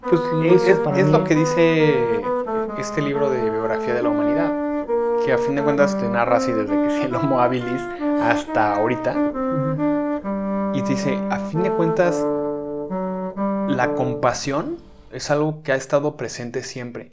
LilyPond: \new Staff \with { instrumentName = "bassoon" } { \time 4/4 \tempo 4 = 135 b4 ais4 fis4 b4 | ais4 b8 a8 gis4 a4~ | a4 d'2 ais4~ | ais8 a8 g4 c'4 d'4 |
e'4 f'4 d'4 dis'4~ | dis'8 d'8 c'4 d'4 g4~ | g2 a4 d4~ | d4 fis4 g4 d4 | }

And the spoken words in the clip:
Pues eso es, es lo que dice este libro de biografía de la humanidad, que a fin de cuentas te narra así desde que el Homo habilis hasta ahorita. Y te dice, a fin de cuentas, la compasión es algo que ha estado presente siempre.